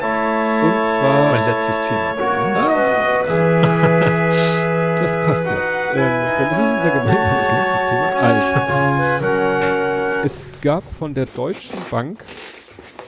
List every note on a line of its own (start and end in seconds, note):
0.00 2.18 A3
0.00 2.17 E4
0.00 2.72 C#5
0.00 2.16 A5
2.18 2.73 A#3
2.18 3.27 F#4
2.18 2.68 C#5
2.68 3.27 B3
2.68 3.22 D#5
2.75 6.50 B4
3.26 5.44 E3
3.26 5.44 G#4
3.26 5.42 E5
5.44 5.93 D#4
5.44 5.98 F#4
5.44 5.96 F#5
5.93 6.20 E4
5.93 7.06 E4
5.93 7.04 G#5
6.25 6.51 D#4
6.50 6.78 C#4
6.50 8.93 C#5
6.78 7.04 B3
7.04 7.31 A3
7.04 8.68 F#4
7.04 8.14 A5
7.33 7.57 G#3
7.57 8.11 F#3
8.13 8.67 C#4
8.13 9.22 G#5
8.68 9.20 C#3
8.68 9.21 F4
8.97 9.20 B4
9.20 10.28 F#3
9.20 10.29 C#4
9.20 10.29 A#4
9.20 10.30 F#5